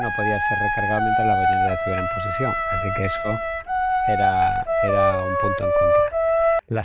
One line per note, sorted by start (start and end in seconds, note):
0.00 0.97 G#5
0.97 1.68 F#5
1.68 3.63 E5
3.66 4.63 F#5
4.66 4.87 E5
4.87 5.11 D5
5.11 5.59 C#5
5.60 6.09 D5
6.11 6.59 E5